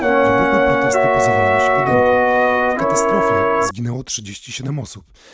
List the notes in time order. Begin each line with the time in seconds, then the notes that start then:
0.00 A#3 C#4 C#5 F#5
0.92 F#4 E5
1.85 B3 B4 D#5
2.76 C#4 E4 A#4 C#5